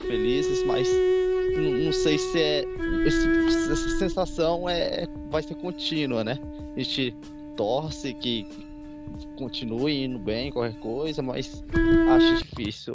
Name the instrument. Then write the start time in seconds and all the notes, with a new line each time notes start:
viola
0.02 F#4
2.77 E4
4.13 D4
11.72 E4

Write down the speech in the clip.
felizes, mas não sei se é esse, essa sensação é vai ser contínua, né? A gente torce que continue indo bem, qualquer coisa, mas acho difícil.